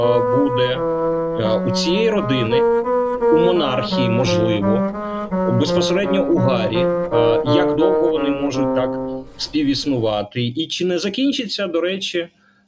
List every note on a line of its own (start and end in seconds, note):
0.00 0.71 B3
0.74 1.42 E3
1.42 2.12 F#3
2.15 2.49 G#3
2.49 2.82 A#3
2.82 3.18 B3
3.19 3.53 A#3
3.53 3.89 G#3
3.89 4.24 F#3
4.24 4.59 F3
4.60 4.92 G3
4.92 5.27 G#3
5.30 5.65 F#3
5.65 6.00 F3
6.01 6.35 C#3
6.35 6.70 F#3
6.73 7.08 F3
7.09 7.43 D#3
7.43 7.77 D3
7.77 8.12 D#3
8.13 8.49 C#3
8.51 9.22 C3